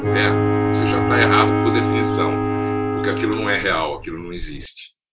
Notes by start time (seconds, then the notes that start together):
0.00 G#2 C4 D#4 G#4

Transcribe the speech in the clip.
interna, você já está errado por definição, porque aquilo não é real, aquilo não existe.